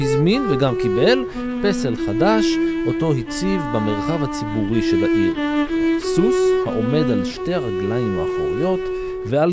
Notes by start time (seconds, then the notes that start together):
0.00 A4
0.32 G4
0.66 F#4
1.33 B3
1.97 E4
3.25 D4
4.72 E4
5.35 D4
5.68 E4
6.02 F#4
6.66 B3
7.35 F#4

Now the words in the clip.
הזמין וגם קיבל פסל חדש, אותו הציב במרחב הציבורי של העיר. סוס העומד על שתי הרגליים האחוריות, ועל